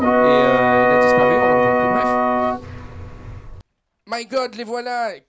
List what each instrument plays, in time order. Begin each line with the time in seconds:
0.00 tuba B3, trombone F#4, horn B4, trumpet D#5